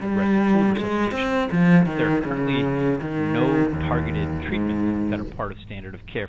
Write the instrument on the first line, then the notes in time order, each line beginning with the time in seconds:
cello
0.00 G3
0.77 G#3
1.11 C4
1.51 F3
1.85 D#3
2.24 C#3
3.01 D#3
3.73 D#2
4.48 G#2